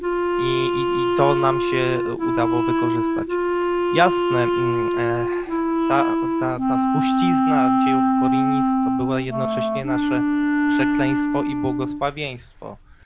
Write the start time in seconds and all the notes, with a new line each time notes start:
0.00 F4
2.17 E4
3.26 F4
5.46 E4
6.55 C4
9.27 A3
9.83 D4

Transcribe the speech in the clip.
i, i, i to nam się udało wykorzystać. Jasne, mm, e, ta, ta, ta spuścizna dziejów Korinis to była jednocześnie nasze przekleństwo i błogosławieństwo,